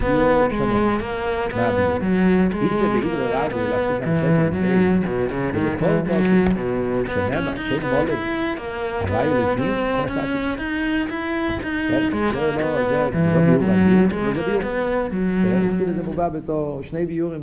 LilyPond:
\new Staff \with { instrumentName = "cello" } { \time 4/4 \tempo 4 = 119 b4 gis4 ais4 b4 | fis4 gis4 ais4 b4 | e4 fis4 b,8 cis8 dis8 e8 | fis4 b,4 b8 cis'8 dis'8 b8 |
e'4 ais4 b4 c'4 | cis'4 dis'4 e'4 dis'4 | gis8 ais8 b4 e4 fis4 | gis8 ais8 b4 fis2 | }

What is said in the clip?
ביור שונה מה הביור? איסה באידרי רבי לקל"ח עמוד בייס דבכל מוקים שנאמר שם מולי הוואי אליקים מבחינת עתיק כן? זה לא, זה לא ביור רגיל, אבל זה ביור. כן? חסידס זה מובא בתור שני ביורים